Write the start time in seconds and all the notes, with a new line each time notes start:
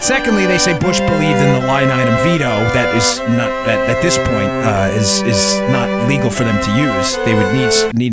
0.00 B3 D4 D5 G5
0.81 G3 G4 C5 F5
1.20 B4
1.57 C4 C5 E5
2.36 B3 D5 F5
3.15 C4 C5 E5
3.94 C3
4.72 G3 B4 D5
6.33 C4 C5 E5
7.11 B3 A4 F#5
7.50 A3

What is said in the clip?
secondly, they say Bush believed in the line item veto that is not at, at this point uh, is is not legal for them to use. They would need need